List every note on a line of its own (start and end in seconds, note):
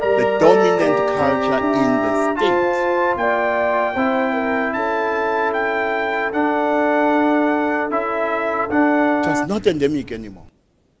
0.00 0.41 G3
0.00 0.39 A#4
0.00 1.58 D5
0.00 2.36 A#5
0.41 0.79 A3
0.41 0.78 A4
0.78 1.18 A#3
0.78 2.35 G4
1.19 1.58 C4
1.60 2.38 D4
1.60 2.39 E5
2.35 3.93 F4
2.35 3.16 F4
2.35 3.19 C5
2.35 3.15 A5
3.16 3.95 A#3
3.16 3.93 D5
3.16 4.73 G5
3.93 4.74 C4
3.93 6.32 E4
3.93 4.32 C5
4.32 4.72 A#4
4.73 6.32 C#4
4.73 9.49 A4
4.73 5.52 A5
5.53 6.32 G5
6.32 7.89 D4
6.32 7.90 D4
6.32 7.90 F#5
7.89 8.68 C#4
7.89 8.69 E4
7.89 8.70 E5
8.69 9.48 D4
8.69 9.49 F#5